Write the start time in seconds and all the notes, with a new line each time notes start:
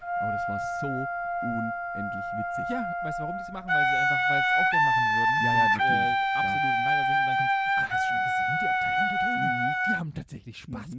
0.00 F5
3.67 F#5
4.71 A5
5.78 G5
7.89 F#5